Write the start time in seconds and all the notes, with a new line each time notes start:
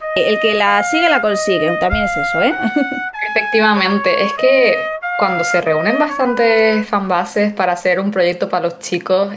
0.00 D#5
0.64 F5
1.28 D#5
1.89 F5
2.49 F#5
3.12 G#5
3.74 C#5
4.36 D#5
5.01 F5
5.64 D#5
6.08 C#5
6.25 B4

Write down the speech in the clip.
El que la sigue la consigue, también es eso, ¿eh? Efectivamente, es que cuando se reúnen bastantes fanbases para hacer un proyecto para los chicos